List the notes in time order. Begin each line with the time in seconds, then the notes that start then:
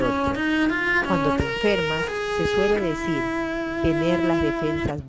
0.00 C#4
0.35 D#4
0.69 F4
1.04 C#4
1.39 A#4
2.07 G#4
2.78 E4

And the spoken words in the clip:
otro. Cuando te enfermas, se suele decir tener las defensas